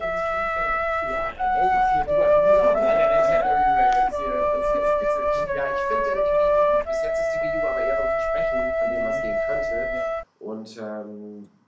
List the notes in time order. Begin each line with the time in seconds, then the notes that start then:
0.00 E5
1.36 F#5
2.06 D5
2.74 E5
3.41 F#5
4.10 D5
5.47 C#5
6.14 D5
6.85 E5